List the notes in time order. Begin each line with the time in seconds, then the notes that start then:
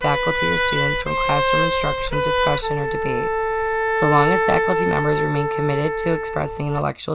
0.00 B4
1.05 C5
2.11 B4
2.61 A4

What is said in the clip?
faculty or students from classroom instruction, discussion, or debate, so long as faculty members remain committed to expressing intellectual